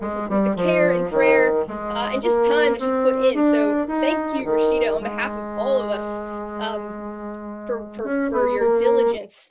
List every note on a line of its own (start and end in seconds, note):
0.01 0.29 G#3
0.29 0.56 G3
0.56 1.10 F3
1.10 1.65 D#3
1.67 2.22 G#3
2.22 2.78 A#3
2.78 3.34 C4
3.34 3.87 D4
3.87 4.43 D#4
4.44 4.99 D#3
4.99 8.03 G#3
8.03 8.31 C#4
8.32 8.58 B3
8.58 9.14 A#3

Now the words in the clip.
with, with the care and prayer uh, and just time that she's put in. So thank you, Rashida, on behalf of all of us um, for, for, for your diligence